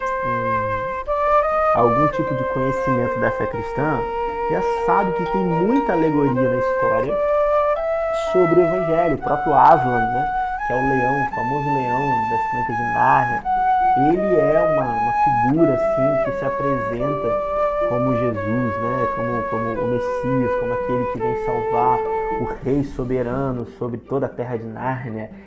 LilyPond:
\new Staff \with { instrumentName = "flute" } { \time 4/4 \tempo 4 = 85 c''4. d''8 dis''8 d''8 c''4~ | c''4 ais'2.~ | ais'4 c''4 d''4 e''4~ | e''4 fis''2 gis''4 |
a''2 gis''4 fis''4 | dis''4 gis''4 e''4 cis''4 | d''2 cis''2 | b'2 a'2 | }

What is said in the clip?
um, algum tipo de conhecimento da fé cristã, já sabe que tem muita alegoria na história sobre o Evangelho. O próprio Aslan, né, que é o leão, o famoso leão das Crônicas de Nárnia, ele é uma, uma figura assim que se apresenta como Jesus, né? como, como o Messias, como aquele que vem salvar o rei soberano sobre toda a terra de Nárnia,